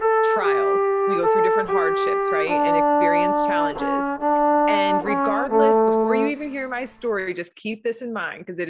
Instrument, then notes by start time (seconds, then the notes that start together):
trombone
0.00 A4
0.41 G4
1.22 A4
1.67 G4
2.47 D4
3.78 C#4
4.20 D4
5.06 C#4
5.48 A3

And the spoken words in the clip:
trials. We go through different hardships, right? And experience challenges. And regardless, before you even hear my story, just keep this in mind because it